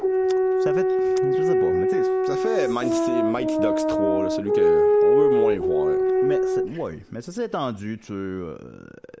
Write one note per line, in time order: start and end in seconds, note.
0.00 2.78 F#4
2.80 3.36 E4
3.36 4.45 D#4
4.45 5.56 G#4
5.59 6.70 F#4